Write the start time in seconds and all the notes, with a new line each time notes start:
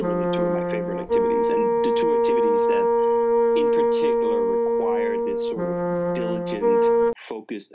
0.00 F3
1.08 A#3
5.55 F3
6.60 A#3